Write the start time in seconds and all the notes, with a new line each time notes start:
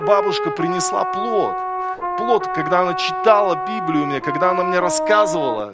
0.00 G#4
0.58 F#4
2.00 F4
2.40 F#4
4.21 F4
4.79 D#4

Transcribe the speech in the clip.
бабушка принесла плод– плод, когда она читала Библию мне, когда она мне рассказывала,